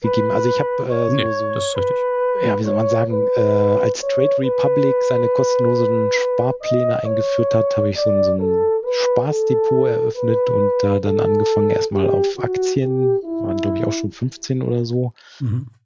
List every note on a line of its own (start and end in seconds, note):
0.02 0.88 B4
0.88 1.74 C#5
1.74 2.62 B4
2.64 3.08 C#5
3.09 3.97 B4
4.00 4.42 C#5
4.42 6.60 B4
6.60 7.04 D#5
7.04 7.92 C#5
7.95 8.39 D5
8.39 8.83 A4
8.83 9.26 B4
9.26 10.14 A4
10.14 11.02 B4
11.02 11.91 A4
11.91 12.35 G4
12.35 12.79 F#4
12.81 13.22 G4
13.22 14.11 E4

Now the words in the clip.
gegeben. Also ich habe äh, so, Nee, so das ist richtig. ja, wie soll man sagen, äh, als Trade Republic seine kostenlosen Sparpläne eingeführt hat, habe ich so ein, so ein Spaßdepot eröffnet und da dann angefangen erstmal auf Aktien, waren glaube ich auch schon 15 oder so, Mhm.